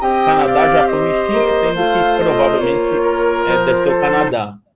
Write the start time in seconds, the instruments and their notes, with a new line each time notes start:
0.00 bassoon C4, clarinet G4, oboe D#5, flute G5
0.46 oboe D5, flute F5
0.87 oboe C5, flute D#5
1.32 bassoon A#3
1.74 bassoon A3, clarinet F4, flute F5
2.18 flute D#5
2.59 bassoon A#3, flute C#5
3.02 oboe A#4
3.46 bassoon F3, flute C5
3.87 oboe A4
4.10 clarinet D#4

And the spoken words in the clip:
Canadá, Japão e Chile, sendo que provavelmente é, deve ser o Canadá.